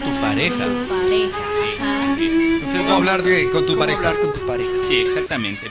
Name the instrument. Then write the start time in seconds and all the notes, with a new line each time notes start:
viola
0.00 C#4
0.46 B3
0.87 F#4
1.32 G#4
1.78 C#4
2.17 E4
2.62 C#4
3.07 F#4
3.93 G#4
4.39 F#4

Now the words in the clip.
tu pareja. Con tu pareja, Sí, ajá. sí. Entonces, ¿Cómo vamos- hablar de, con tu ¿Cómo pareja? hablar con tu pareja? Sí, exactamente.